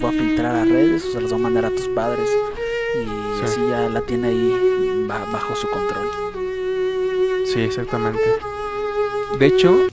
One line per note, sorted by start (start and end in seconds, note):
0.00 0.49 D#4
0.51 1.00 E4
1.00 2.02 F#4
2.02 2.53 G#4
2.56 3.06 A#4
3.06 4.07 G#4
4.07 5.08 F#4
5.08 6.33 G#4
6.33 7.86 F#4
7.88 8.13 G#4
8.14 8.39 A4
8.40 9.40 G#4
9.40 9.89 F#4